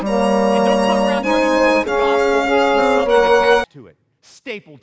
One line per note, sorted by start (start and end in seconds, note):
0.00 1.21 G3
0.00 1.23 A#3
0.00 1.23 C#5
0.00 1.23 A#5
1.22 1.83 G#3
1.22 1.84 D#4
1.22 1.84 C5
1.22 1.83 G#5
1.84 2.75 C#4
1.84 2.46 C#4
1.84 2.44 G#4
1.84 3.08 F5
2.45 3.03 G#4
2.45 3.64 C#5
2.75 3.05 C4
3.03 3.64 A#3
3.03 3.64 A#4
3.03 3.64 F#5